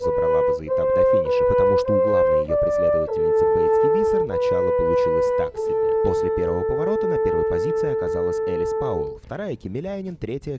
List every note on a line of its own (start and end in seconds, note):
0.00 0.61 B4
0.66 1.24 C5
1.24 1.85 B4
1.85 2.46 C5
2.48 3.08 D5
3.08 4.29 A4
4.29 5.51 B4
5.54 9.21 A4